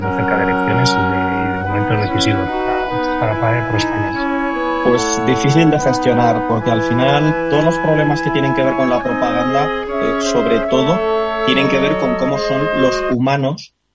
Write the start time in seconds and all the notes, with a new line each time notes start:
0.00 F#3 C#4 A#4 F#5
1.64 B3 D#4 B4
2.05 C#4 E4
2.46 D#4 F#4
2.86 B3 D#4
3.29 E4 G#5
3.71 D#4
4.12 C#4 C#5
4.52 B3
4.92 A3 F#5
5.76 B3 D#4 B4
6.58 E3 E4 G#5
8.26 E4
8.63 C#5
9.02 C4 D#4 D#5
9.46 G#4
9.87 C#4 C#5 E5
10.24 C5
10.67 A3 A4 C#5
11.51 F#3 D#5
12.32 G#3 G#4 C5
12.72 F#4